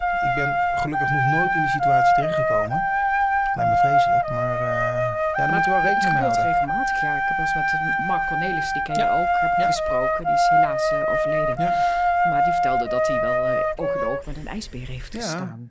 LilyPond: \new Staff \with { instrumentName = "flute" } { \time 4/4 \tempo 4 = 135 f''2 g''2 | f''4 dis''4 g''2 | f''4. dis''2~ dis''8 | g''2 f''4 g''4~ |
g''1 | f''2 dis''4 f''4 | dis''2 f''2~ | f''4 dis''2 cis''4 | }